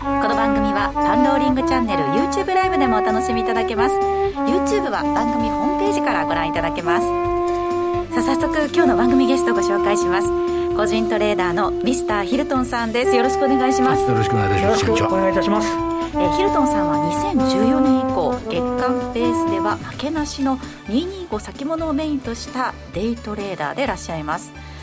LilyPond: \new Staff \with { instrumentName = "saxophone" } { \time 4/4 \tempo 4 = 97 cis'4. d'4 e'8 cis'4 | fis'2 g'4 cis'4 | d'2. f'4~ | f'4 e'4 f'2~ |
f'1~ | f'4 g'2. | e'2 d'2 | c'4. b16 a16 b4 e'4 | }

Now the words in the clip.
この番組はパンローリングチャンネル YouTube ライブでもお楽しみいただけます。YouTube は番組ホームページからご覧いただけます。さあ早速今日の番組ゲストをご紹介します。個人トレーダーのミスターヒルトンさんです。よろしくお願いします。よろしくお願い いたしますえー、ヒルトンさんは2014年以降月間ベースでは負けなしの225先物をメインとしたデイトレーダーでいらっしゃいます。